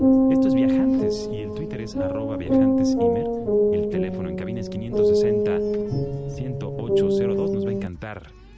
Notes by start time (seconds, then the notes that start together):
0.00 C4
0.97 G#3
1.94 C#4
2.49 C4
2.96 A#3
3.45 G#3
3.92 F#3
4.92 G#3
5.91 C#3
6.87 G3